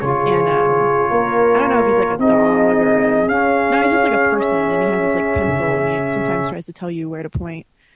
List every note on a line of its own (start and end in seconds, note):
0.00 1.10 C#3
0.00 2.19 F4
0.00 1.10 G#4
0.00 2.18 C#5
1.10 2.18 A#3
1.10 2.19 A#4
2.18 3.26 C4
2.18 3.27 D#4
2.18 6.53 G#4
2.18 3.28 D#5
3.26 5.45 C#4
3.26 6.53 C#4
3.26 4.37 F5
4.39 6.53 E5
5.47 6.53 C#3